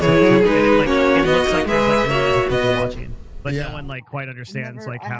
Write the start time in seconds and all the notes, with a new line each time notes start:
0.00 E3 E4 G#4 C#5
0.21 F#3
0.43 G#3 D#4 B4
0.83 A#3 C#4 F#4 C#5
1.25 B3 D#5
1.47 A#3 D#4
1.64 G#3 G#4 B4 E5
2.04 A#3 F#4 C#5
2.49 B3 B4 D#5